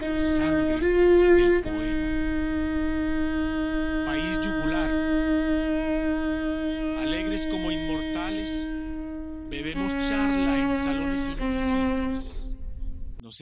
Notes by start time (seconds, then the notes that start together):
0.00 D#4
0.81 F4
1.64 D#4
9.73 C#4
11.38 C4